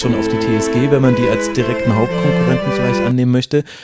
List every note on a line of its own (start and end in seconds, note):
0.00 0.51 A2
0.00 1.02 C4
0.00 1.02 E4
0.00 1.02 A4
0.51 1.03 A3
1.02 1.55 G#3
1.02 2.07 E4
1.02 1.54 B4
1.02 1.56 B4
1.55 1.81 A3
1.55 2.09 C5
1.55 2.61 C5
1.83 2.08 G3
2.08 2.59 F3
2.08 2.60 A4
2.08 3.11 D5
2.59 3.11 G3
2.59 2.87 G4
2.59 3.11 B4
2.87 3.11 F4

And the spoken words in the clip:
schon auf die TSG, wenn man die als direkten Hauptkonkurrenten vielleicht annehmen möchte.